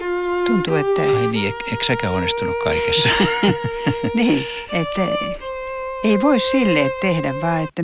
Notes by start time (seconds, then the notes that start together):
0.00 F4
0.68 G4
1.34 A#4
4.68 D5
5.40 C5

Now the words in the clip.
Tuntuu, että... Ai niin, eikö säkään onnistunut kaikessa? niin, että ei voi sille tehdä, vaan että